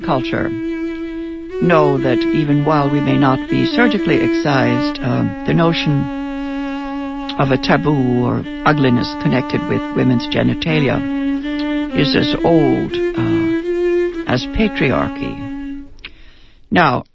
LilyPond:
\new Staff \with { instrumentName = "viola" } { \time 4/4 \tempo 4 = 121 e'2. fis'4 | e'4 d'2 e'8 d'8 | e'4 d'4 cis'2~ | cis'1~ |
cis'4 d'2.~ | d'4. b8 cis'4 d'4 | c'8 d'8 e'4 f'8 e'4 f'8~ | f'8 e'16 d'16 cis'2. | }